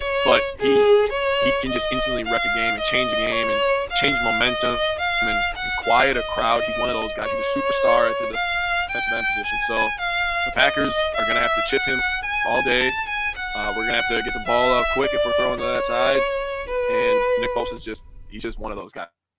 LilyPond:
\new Staff \with { instrumentName = "violin" } { \time 4/4 \tempo 4 = 108 cis''4 gis'4 cis''4 dis''4 | f''4 dis''4 cis''4 f''4 | dis''4 f''4 fis''8 f''8 dis''4~ | dis''4 cis''2 f''4 |
g''4 gis''4 f''4 dis''4 | e''4 fis''4 gis''4 a''8 gis''8 | fis''2 e''4 d''4 | cis''2 b'2 | }